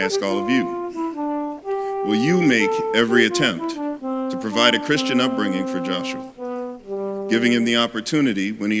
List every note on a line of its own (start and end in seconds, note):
0.00 0.09 A4
0.09 0.21 G4
0.23 0.92 F4
0.92 1.13 E4
1.13 1.60 D4
1.62 2.56 G4
2.56 3.03 A4
3.06 3.26 G4
3.26 3.50 F4
3.55 3.74 E4
3.74 3.97 D4
3.99 4.46 C4
4.47 4.91 D4
4.91 6.32 C4
6.35 6.80 B3
6.80 7.74 G3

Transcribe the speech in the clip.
ask all of you will you make every attempt to provide a Christian upbringing for Joshua, giving him the opportunity when he